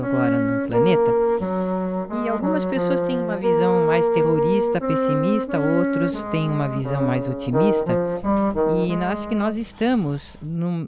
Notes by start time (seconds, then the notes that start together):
0.00 C#4
0.71 A#3
1.39 F#3
2.09 G#3
2.41 F#3
2.74 F3
3.41 A#3
4.79 C4
5.47 C#4
6.12 G#3
6.83 C#3
7.51 D#3
7.85 F3
8.23 G3
8.53 D#3
8.87 G#3